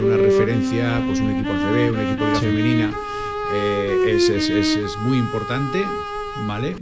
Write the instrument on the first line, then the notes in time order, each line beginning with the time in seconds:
viola
0.00 G3
0.48 C4
1.43 D4
1.93 C4
2.18 D4
2.42 D#4
2.91 G#4
3.88 F#4
4.09 F4
4.33 D#4
4.82 G#4